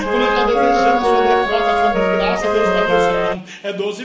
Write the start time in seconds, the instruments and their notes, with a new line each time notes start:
0.00 bassoon G#3, clarinet G#4, oboe C5, flute G#5
0.49 bassoon C#4, oboe C#5, flute F5
0.73 bassoon C4
0.99 bassoon A#3, clarinet F#4, flute F#5
1.45 bassoon G#3, clarinet G#4, flute F5
1.90 bassoon F#3, clarinet A#4, flute D#5
2.40 bassoon G#3, clarinet G#4, oboe C5
2.63 bassoon F#3
2.86 bassoon F3, clarinet A4, flute F5
3.11 flute D#5